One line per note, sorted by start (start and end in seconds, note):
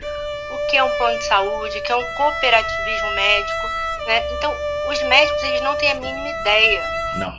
0.02 1.99 D5
1.99 3.98 E5
3.98 5.98 D5
6.02 7.27 E5